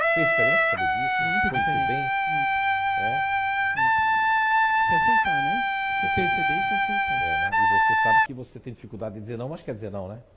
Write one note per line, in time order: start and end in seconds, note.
0.00 0.75 E5
0.77 1.52 F#5
1.53 3.76 G5
3.76 5.24 A5
5.24 7.49 G5
7.51 8.26 A5